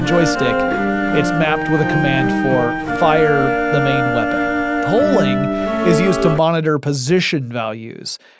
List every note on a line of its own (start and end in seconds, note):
0.00 0.36 A#3
0.00 0.35 D4
0.00 5.67 A#4
0.00 1.46 F5
0.35 0.72 G#3
0.35 0.70 C4
0.74 1.09 G3
0.74 1.45 D4
1.10 1.42 F3
1.42 1.78 D#3
1.42 2.86 D#4
1.42 2.86 G5
1.80 2.16 F3
2.17 2.51 G3
2.51 2.86 D#3
2.86 4.99 A#3
2.86 5.67 D4
2.86 4.96 F5
4.96 5.66 G3
4.96 6.37 E5
5.66 6.36 A3
5.66 6.37 C#4
5.66 6.03 A4
6.04 6.38 G4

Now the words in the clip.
joystick, it's mapped with a command for fire the main weapon. Polling is used to monitor position values,